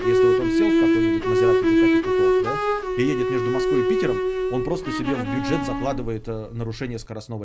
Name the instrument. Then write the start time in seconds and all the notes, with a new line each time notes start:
viola
0.00 F#4
0.40 E4
1.22 F#4
1.62 E4
2.03 F#4
2.44 G#4
2.82 F#4
4.85 D#4
5.04 C#4
5.15 B3
5.24 C#4